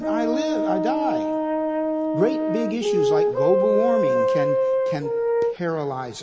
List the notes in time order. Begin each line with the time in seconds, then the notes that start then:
0.00 D#4
2.80 G#4
3.33 C5
5.01 A#4